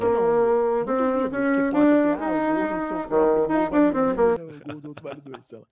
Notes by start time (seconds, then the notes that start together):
0.00 A#3
0.86 C4
1.31 C#4
1.73 D4
2.20 D#4
3.09 D#3
3.48 D#4
3.71 D4
3.93 C4
4.16 A#3